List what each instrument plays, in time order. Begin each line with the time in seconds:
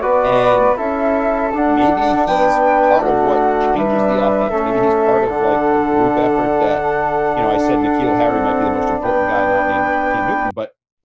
0.00 bassoon B3, trombone F#4, flute B4 D5
0.76 bassoon C#4, trombone E4, flute A4 E5
1.52 bassoon D4, trombone D4, flute F#5
2.26 bassoon B3, flute B4 G5
2.99 bassoon A3, flute F#4 F#5
3.75 bassoon G3, flute B4 E5
4.50 bassoon A3, trombone C#4, flute A4
5.28 bassoon D3, trombone D4, flute F#5
7.52 bassoon D4
8.26 bassoon C4
9.00 bassoon B3, flute B4 G5